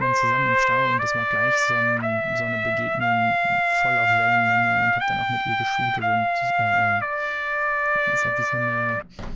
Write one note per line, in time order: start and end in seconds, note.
0.00 0.99 C5
0.99 1.99 D5
2.01 3.00 E5
3.00 5.00 F5
5.00 6.00 G5
6.01 7.01 F5
7.01 9.01 D5